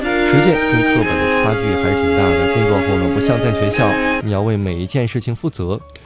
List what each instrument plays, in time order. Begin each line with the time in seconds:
0.00 cello D4, viola F4, violin A#4 F5
0.51 cello D#4, viola D#4, violin G5
1.01 cello C4, violin G#4 G#5
1.48 viola C#4, cello C#4, violin F5
3.23 violin D#5
3.71 cello C4, viola D#4, violin G#5